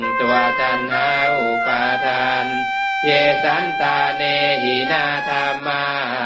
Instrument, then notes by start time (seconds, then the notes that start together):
trumpet
0.01 C5
0.90 F5
1.79 G5
5.14 G#5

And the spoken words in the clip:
ตัวตันหาอุปาทานเยสันตาเนหินาธรรมา